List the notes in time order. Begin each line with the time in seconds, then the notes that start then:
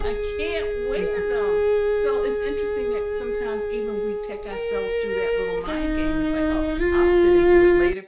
0.00 G#4
4.50 A#4
5.67 D#4
6.79 F4